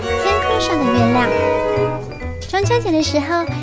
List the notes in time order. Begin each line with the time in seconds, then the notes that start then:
0.00 A#3 F#4 C#5 F#5
0.21 E5
0.39 B3 D#5
0.63 B4
0.81 F#3 C#5
1.04 A#4
1.13 E4
1.21 G#3 D#4 B4
1.61 G#4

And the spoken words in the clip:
天空上的月亮。中秋节的时候，